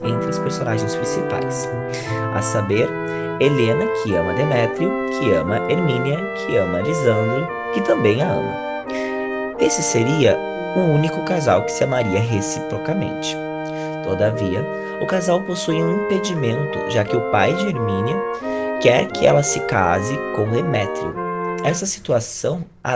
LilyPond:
<<
  \new Staff \with { instrumentName = "trumpet" } { \time 4/4 \tempo 4 = 88 e'4 g'2 a'4 | b'4 c''4 d''4 e''4 | f''4 e''4 f''4 d''4 | g''4 dis''4 f''4 g''4~ |
g''4 f''4 g''2~ | g''4 dis''2 c''4 | dis''4 f''4 cis''4 dis''4 | f''4 dis''4 cis''4 c''4 | }
  \new Staff \with { instrumentName = "horn" } { \time 4/4 b4 e'2. | gis'4 a'4 g'2 | a'4 ais'4 c''4 ais'4 | g'8 d''8 g'4 ais'2~ |
ais'1~ | ais'2. gis'4 | ais'4 c''4 ais'4 gis'8 fis'8 | f'8 g'8 gis'8 fis'8 f'8 g'8 a'4 | }
  \new Staff \with { instrumentName = "trombone" } { \time 4/4 g4 b2 c'4 | e'2 d'4 c'4~ | c'4 g'4 f'2 | d'4 dis'4 d'4 dis'4~ |
dis'4. d'8 dis'2~ | dis'1~ | dis'8 d'8 c'4 f'4 dis'4 | gis8 ais8 c'4 cis'8 dis'8 f'4 | }
  \new Staff \with { instrumentName = "tuba" } { \time 4/4 e4. d8 c8 b,8 a,4 | e4 a4 b4 c'4 | f4 g4 a4 ais4 | b4 c'4 ais8 gis8 g8 f8 |
dis4 ais4 dis2~ | dis4 g2 gis4 | g4 a4 ais4 c'4 | cis'4 gis4 ais4 f4 | }
>>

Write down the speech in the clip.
entre as personagens principais, a saber, Helena, que ama Demétrio, que ama Hermínia, que ama Lisandro, que também a ama. Esse seria o único casal que se amaria reciprocamente. Todavia, o casal possui um impedimento, já que o pai de Hermínia quer que ela se case com Demétrio. Essa situação a